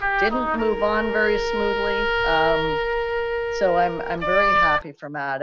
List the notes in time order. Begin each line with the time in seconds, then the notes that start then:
0.00 G4
0.30 D#4
0.57 A#4
4.21 D5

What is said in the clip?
didn't move on very smoothly. Um, so I'm I'm very happy for Mat.